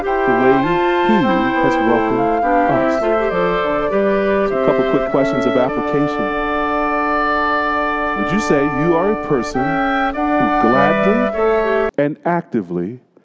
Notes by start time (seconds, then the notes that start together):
0.00 E4 G4 C5 G5
0.61 F4 A5
1.21 C4 E4 G5
1.53 B3
1.84 A3
2.17 F5
2.41 B3 D4 G4
2.68 C4 E4 E5
3.00 A3 F4 C5
3.19 G4
3.29 F3 A4 D5
3.62 D3
3.89 G3 G4 B4
4.49 C4 C5 E5
5.08 C#4 A4 E5
5.67 D4 D5 F#5
9.52 C#4 E5 G5
10.13 D4 D5 F#5
10.72 G3 B4 E5
11.32 A3 A4 C#5
11.63 G4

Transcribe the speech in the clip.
the way he has welcomed us. So, a couple quick questions of application. Would you say you are a person who gladly and actively